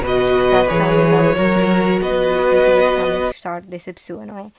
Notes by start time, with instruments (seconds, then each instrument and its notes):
0.00 cello B2, viola F#4, violin B4
0.07 violin D#5
0.68 cello E3, viola G#4, violin C#5
1.35 cello F#3, viola F#4, violin A#4
2.00 cello B3, violin B4 D#5